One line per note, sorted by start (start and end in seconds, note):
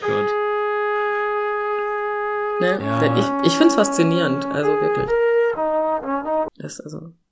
0.01 2.78 G#4
2.79 4.62 C#4
4.62 5.07 G#4
5.07 5.53 A#4
5.56 6.02 D#4
6.02 6.24 C#4
6.24 6.47 D#4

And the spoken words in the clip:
Gott. Ne? Ja. Ich, ich finde es faszinierend, also wirklich. Das, also,